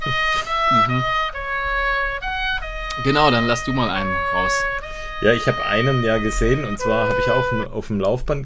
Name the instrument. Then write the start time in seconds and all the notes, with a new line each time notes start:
oboe
0.01 D#5
0.45 E5
0.88 D#5
1.33 C#5
2.21 F#5
2.61 D#5
3.94 C#5
4.81 D#5
6.79 B4